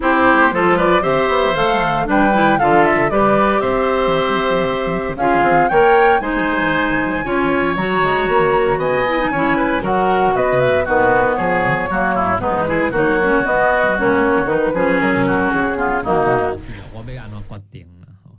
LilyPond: <<
  \new Staff \with { instrumentName = "flute" } { \time 4/4 \tempo 4 = 116 c''4. d''8 e''4 f''4 | g''4 f''8 e''8 d''4 e''4~ | e''2 f''4 g''4 | gis''2. ais''4~ |
ais''4 gis''2 fis''4 | dis''8 e''8 b'4 cis''2 | b'4 cis''4 dis''4 cis''4 | b'4 ais'4 gis'4 fis'4 | }
  \new Staff \with { instrumentName = "oboe" } { \time 4/4 g'4 a'8 b'8 c''2 | b'4 a'4 b'4 c''4~ | c''2 gis'4 cis''4 | c''2 cis''2~ |
cis''4 dis''4 cis''8 b'8 ais'4 | b'4 fis'4 gis'4 fis'8 e'8 | dis'8 gis'8 fis'2.~ | fis'8 gis'4 fis'4 f'8 dis'4 | }
  \new Staff \with { instrumentName = "clarinet" } { \time 4/4 e'4 f'4 g'4 a'4 | d'8 e'8 f'4 g'2~ | g'2 f'4 ais'4 | dis'2 f'4 fis'4~ |
fis'4. e'16 dis'16 e'4 fis'4~ | fis'4 b2 ais4 | b8 e'8 dis'8 cis'8 b4 cis'4 | dis'8 cis'2 b8 ais4 | }
  \new Staff \with { instrumentName = "bassoon" } { \time 4/4 c'4 f4 c'8 b8 a4 | g4 d4 g4 c'4~ | c'2 cis'8 c'8 ais4 | gis2 cis'4 fis8 gis8 |
ais4 b4 cis'4 fis4 | b4 dis4 f4 fis4 | gis4 ais4 b4 ais4 | dis8 f8 fis4 cis4 dis4 | }
>>